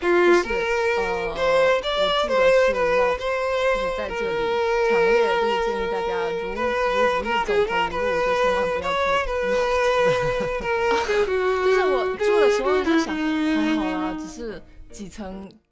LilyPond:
\new Staff \with { instrumentName = "violin" } { \time 4/4 \tempo 4 = 133 f'4 ais'2 c''4 | d''4 c''4 b'4 c''4~ | c''4 ais'2.~ | ais'2~ ais'8 b'4. |
ais'8 gis'8 ais'8 b'2 cis''8~ | cis''8 b'2. ais'8~ | ais'8 gis'8 fis'2 gis'4 | fis'8 e'8 dis'2. | }